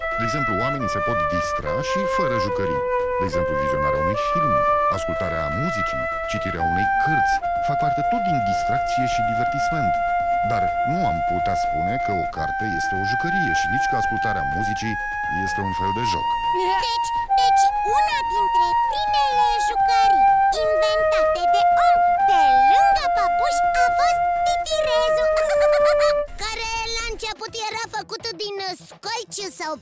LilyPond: \new Staff \with { instrumentName = "flute" } { \time 4/4 \tempo 4 = 73 e''4 d''4 c''4 b'4 | c''4 d''4 e''2 | g''4 f''2.~ | f''2. g''4~ |
g''2 gis''4 ais''4~ | ais''4 g''8 gis''8 ais''4 gis''4 | g''4 dis''4 f''4 g''4 | f''2 dis''4 d''4 | }